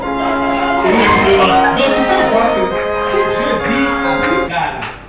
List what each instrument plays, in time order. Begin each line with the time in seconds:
0.00 bassoon C#4, trombone F4, flute G#4, violin F5
0.88 bassoon D#4, trombone F#4, flute A#4, violin D#5
1.35 bassoon C#4, trombone F4
1.80 bassoon C4, trombone D#4, flute G#4
2.25 flute A#4
2.69 bassoon G#3, trombone G#4, flute C5
3.59 bassoon C#4, flute C#5, violin F5
4.02 flute C5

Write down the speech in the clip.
Effectivement. Donc tu peux voir que si Dieu dit à ce gars-là,